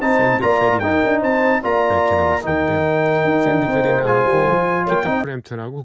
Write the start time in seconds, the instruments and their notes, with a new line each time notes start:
0.00 tuba C4, trombone D#4, horn C5, trumpet A5
0.40 tuba A#3, trombone F4, horn D5, trumpet A#5
0.79 tuba D#4, trombone D#4, horn A#4, trumpet G5
1.04 tuba D4
1.19 tuba C4, horn C5, trumpet A5
1.62 tuba A#3, trombone F4, horn D5, trumpet A#5
2.41 tuba D#3, trombone D#4, horn A#4, trumpet G5
3.24 tuba D#4
3.44 tuba D4
3.66 tuba C4, horn C5
3.85 tuba A#3
4.02 tuba G#3, trombone F4, trumpet G#5
4.25 tuba G3
4.46 tuba F3
4.83 tuba A#3, horn C#5, trumpet G5
5.04 tuba C4, trombone D#4, horn D#5